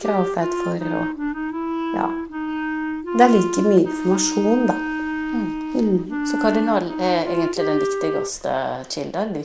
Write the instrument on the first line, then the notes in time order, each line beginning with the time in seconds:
clarinet
0.00 G4
0.38 F4
0.76 D#4
1.15 D4
1.33 D#4
1.51 E4
2.28 D#4
3.03 F4
3.82 D#4
6.07 D4
6.84 D#4
7.22 F4
7.55 G4